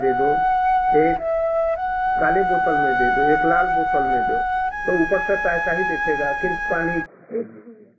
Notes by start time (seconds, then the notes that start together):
0.00 F#5
1.18 E5
1.75 F#5
4.70 G#5